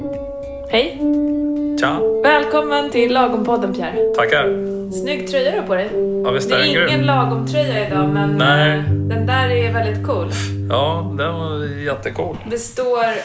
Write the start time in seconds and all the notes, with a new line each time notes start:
0.00 C#4
0.97 D4
1.95 A3
2.93 B3
3.92 A3
4.39 G3
4.89 F#3
5.91 G3
6.87 C3
7.88 D3
8.84 G2